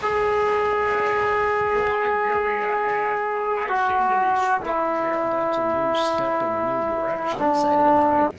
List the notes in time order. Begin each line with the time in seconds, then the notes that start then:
0.02 G#4
3.68 F#4
4.61 E4
7.38 D4